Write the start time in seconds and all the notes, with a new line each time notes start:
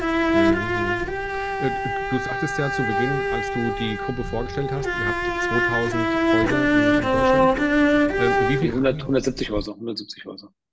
0.00 E4
0.53 F4
1.07 G4
4.85 F4
5.91 E4
6.50 D4
7.02 C4
7.57 D4
8.09 G4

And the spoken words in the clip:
Mhm. Äh, du sagtest ja zu Beginn, als du die Gruppe vorgestellt hast, ihr habt 2000 Häuser in, in Deutschland. Ähm, wie viel? 100, 170 Häuser, 170 Häuser.